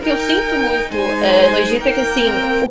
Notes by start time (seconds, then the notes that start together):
0.00 D#4 A#4 G5
0.90 G#3 C5 G#5
1.78 A#3 A#4 G5
2.22 C4